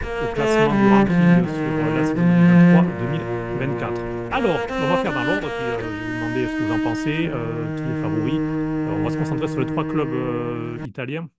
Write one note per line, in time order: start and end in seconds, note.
0.02 0.36 A#3
0.36 0.70 A3
0.70 1.06 G3
1.08 1.43 F3
1.43 2.16 D#3
2.16 2.87 F3
2.87 4.31 A#2
4.33 4.69 A#3
4.69 5.05 C4
5.08 5.42 D4
5.42 5.78 A#3
5.80 7.24 D#4
7.24 10.85 D#3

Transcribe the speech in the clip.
au classement du ranking sur la saison 2023-2024. Alors, on va faire dans l'ordre, puis je vais vous demander ce que vous en pensez, qui est favori. Euh, on va se concentrer sur les trois clubs euh, italiens.